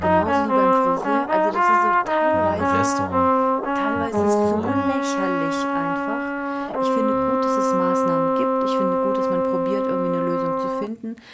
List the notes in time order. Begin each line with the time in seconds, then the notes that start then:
0.02 D#4
0.26 C#4
0.48 C4
1.03 C#4
1.27 D#4
1.54 F4
2.05 D#4
2.59 C#4
3.10 C4
3.64 C#4
4.11 G#3
4.66 C#4
6.74 C4